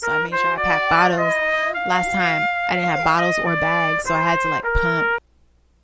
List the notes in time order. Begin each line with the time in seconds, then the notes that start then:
0.02 A#4
0.31 C5
0.56 D5
1.17 D#5
1.74 F5
3.17 D#5
3.45 D5
4.05 C5
4.63 A#4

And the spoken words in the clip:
So I made sure I packed bottles. Last time, I didn't have bottles or bags. So I had to like pump